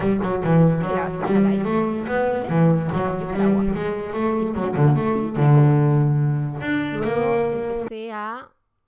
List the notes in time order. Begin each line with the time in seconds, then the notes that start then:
0.00 G3
0.22 F#3
0.43 E3
0.81 F#3
1.25 G3
1.64 A3
2.07 B3
2.49 E3
2.92 F#3
3.33 G3
3.74 G#3
4.13 A3
4.54 F#3
4.76 D3
4.96 A3
5.36 D3
6.60 D4
7.03 A#3